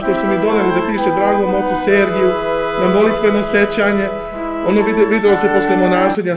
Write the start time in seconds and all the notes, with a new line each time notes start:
0.00 C4 E4 G4 E5
0.24 B3
0.44 A3 C5 F#5
0.69 G5
0.83 A5
0.93 B3 B4 G5
1.41 D#4 F#5
1.85 E3 G#4 E5
4.31 G#3 E4
4.75 A3 A4 C#5
5.22 D3 D4 F#5
5.72 D4
5.92 E4 G5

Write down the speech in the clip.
što su mi doneli da piše dragom ocu Sergiju, na molitveno sećanje, ono videlo se posle monašenja,